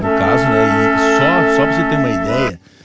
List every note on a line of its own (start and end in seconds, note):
0.00 2.29 A3
0.00 2.50 C#4
0.00 2.27 A4
0.00 2.50 E5
2.27 2.50 G#3
2.27 2.49 B4